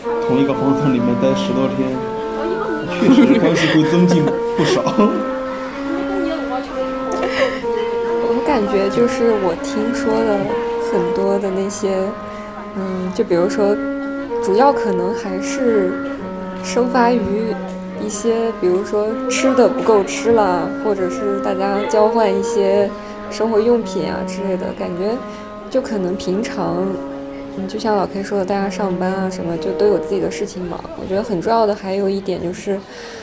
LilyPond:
\new Staff \with { instrumentName = "bassoon" } { \time 4/4 \tempo 4 = 63 ais8 a8 g4 a4 f4 | ais4 c'4 cis'4 c'4 | ais4 c'4 cis'4 ais4 | gis2 cis'4 ais4 |
cis'4 fis2 gis4 | c'4 cis'4 c'4 ais4 | gis4 fis4 gis4 cis4~ | cis2 fis4 dis4 | }